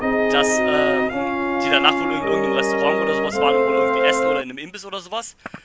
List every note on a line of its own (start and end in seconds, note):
0.00 1.11 C4
0.00 1.11 D#4
0.00 0.54 G#4
0.00 1.09 D#5
0.54 1.10 F#4
1.09 3.32 C#4
1.09 2.22 C#4
1.09 2.20 F4
1.09 2.20 F5
2.20 3.32 G3
2.20 3.31 A#4
2.20 3.30 D#5
3.30 4.42 A3
3.30 4.42 C4
3.30 4.42 C5
3.30 4.41 F5